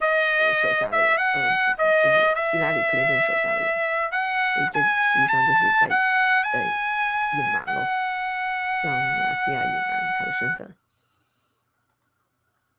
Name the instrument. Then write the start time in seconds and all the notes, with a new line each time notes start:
trumpet
0.00 D#5
0.91 E5
1.17 F#5
1.78 D#5
2.35 E5
4.11 F#5
4.73 G#5
5.28 A5
5.89 F#5
6.43 G#5
7.66 F#5